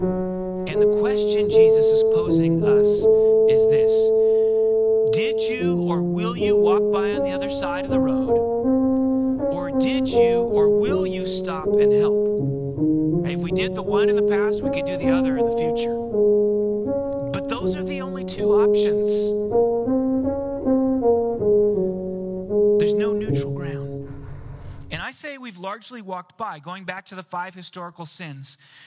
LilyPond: \new Staff \with { instrumentName = "tuba" } { \time 4/4 \tempo 4 = 80 fis4 gis4 a4 e8 gis8 | a2.~ a8 f8~ | f8 gis4 cis'4 c'8 ais8 c'8~ | c'8 cis'8 c'8 ais8 gis8 fis4 gis8~ |
gis8 cis8 dis8 f8 fis8 gis4 cis'8 | c'8 ais4 gis4 cis'4 fis8~ | fis8 gis4. ais8 c'8 cis'8 c'8 | ais8 gis8 fis4 gis4 cis4 | }